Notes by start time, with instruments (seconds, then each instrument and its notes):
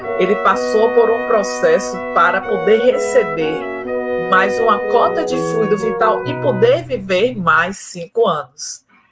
0.00 tuba A#3, trombone F#4, horn C#5, trumpet E5
0.46 tuba B3, horn B4, trumpet D#5
1.93 trumpet E5
2.42 tuba A#3, horn C#5, trumpet F#5
2.91 tuba G#3, trombone B3, horn B4, trumpet E5
3.38 tuba A#3, trombone C#4, horn F#4, trumpet F#5
3.61 trumpet E5
3.83 tuba B3, trombone B3, trumpet D#5
4.58 tuba A#3
4.81 tuba G#3, horn G#4
5.07 tuba F#3
5.29 tuba E3, trumpet C#5
5.77 tuba F#3, trombone A#3, horn F#4
6.01 trumpet B4
6.24 tuba B2, trombone D#4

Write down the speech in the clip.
ele passou por um processo para poder receber mais uma cota de fluido vital e poder viver mais cinco anos.